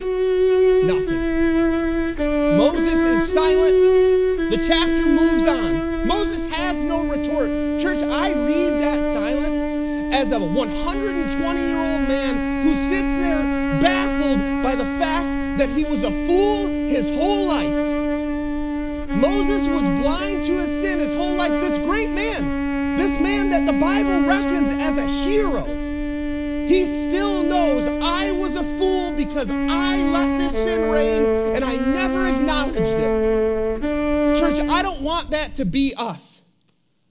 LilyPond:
\new Staff \with { instrumentName = "viola" } { \time 4/4 \tempo 4 = 55 fis'4 e'4 d'8 e'8 fis'4 | e'2 d'2~ | d'2 cis'2~ | cis'2~ cis'8 d'4.~ |
d'4. cis'4 d'4.~ | d'8 cis'2. d'8~ | d'2. cis'4 | a4 c'4 a4 d'4 | }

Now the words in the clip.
Nothing. Moses is silent. The chapter moves on. Moses has no retort. Church, I read that silence as of a 120 year old man who sits there baffled by the fact that he was a fool his whole life. Moses was blind to his sin his whole life. This great man, this man that the Bible reckons as a hero, he still knows I was a fool because I let this sin reign and I never acknowledged it. Church, I don't want that to be us.